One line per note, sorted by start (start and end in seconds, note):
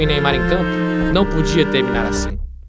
0.00 1.16 F3
0.00 0.57 F4
0.00 1.16 A4
0.00 1.16 C5
0.57 1.14 D#4
1.14 2.30 G3
1.14 2.30 D4
1.14 2.30 G4
1.14 2.30 A#4